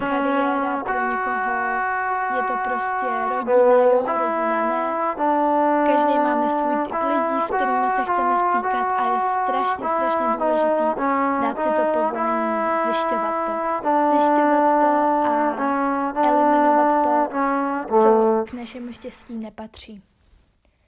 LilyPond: \new Staff \with { instrumentName = "trombone" } { \time 4/4 \tempo 4 = 104 cis'4. fis'2~ fis'8~ | fis'2 b4 e'4~ | e'4 d'2. | e'4 fis'4 f'4 fis'4~ |
fis'4 e'4 dis'4 cis'4 | dis'4 e'2. | d'2. cis'4 | d'2 cis'4 a4 | }